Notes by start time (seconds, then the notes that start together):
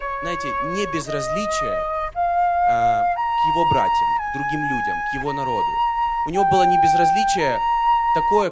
0.00 C#5
1.06 D#5
2.14 F5
3.16 A#5
4.18 G#5
5.24 A#5
6.33 G5
7.38 A#5